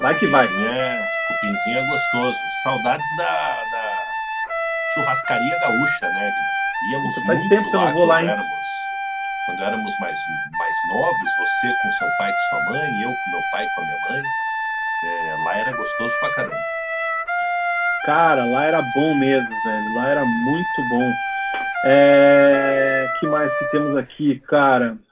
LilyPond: \new Staff \with { instrumentName = "trumpet" } { \time 4/4 \tempo 4 = 80 d''4 e''4 f''4 g''4 | a''2 e''4 f''4 | g''4 a''2 g''4~ | g''2 a''4 g''4 |
f''4 g''2 a''4~ | a''4 d''4 e''4 f''4 | g''2 a''2 | g''4 f''4 e''4 d''4 | }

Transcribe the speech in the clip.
vai que vai. É, cupinzinho é gostoso. Saudades da, da churrascaria gaúcha, né, Vina? Íamos Puta, muito tempo lá, quando, lá, éramos, quando éramos mais, mais novos, você com seu pai e com sua mãe, eu com meu pai e com a minha mãe. É, lá era gostoso pra caramba. Cara, lá era bom mesmo, velho. Lá era muito bom. É... que mais que temos aqui, cara?